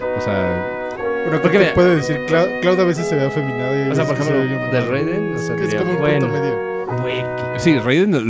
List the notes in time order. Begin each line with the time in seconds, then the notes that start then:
0.00 B3 D#4 F#4 B4
0.96 A#3 C#4 C#5
1.95 B3 D#5
2.94 G#3 G#4 E5
3.90 F#3 D#4 D#5
4.90 E3 G#4 C#5
5.89 F#3 A#3 F#4
6.89 B2 D#4 B4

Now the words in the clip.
O sea, Bueno, Porque ¿qué te puede decir? Claudia a veces se ve afeminado y O sea, por que se ve ejemplo, bien de. Raiden, o sea, Es que es diría, como un bueno, punto medio. Sí, Raiden